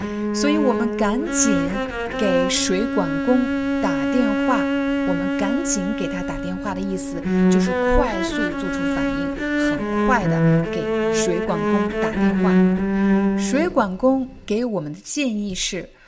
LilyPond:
\new Staff \with { instrumentName = "cello" } { \time 4/4 \tempo 4 = 141 gis2. cis'4 | c'8 ais8 c'4 cis'2~ | cis'1~ | cis'1~ |
cis'4 fis4 b4 e'8 d'8 | cis'2 d'4 gis4 | e4 a2 gis4 | a8 g8 fis4 g2 | }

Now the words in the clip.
所以我们赶紧给水管工打电话。我们赶紧给他打电话的意思就是快速做出反应，很快的给水管工打电话。水管工给我们的建议是，